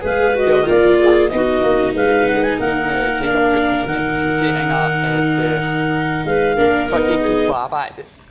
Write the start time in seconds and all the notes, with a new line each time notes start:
0.00 G#3 G#4 B4 F5
0.34 F#4 D#5
0.65 A#3 F4 A#4 D5
0.98 G#4
1.28 B3 D#4 D#5
1.35 F#4
1.63 A#3
1.93 G#3 B4 F5
2.28 F#5
2.42 G#5
2.58 A#3 A#4 F#5
3.22 D4 F5
3.85 D#3 D#4 F#5
6.24 G#3 B4 F5
6.55 A#3 D4 A#4
6.89 B3 D#4 D#5
7.20 G#4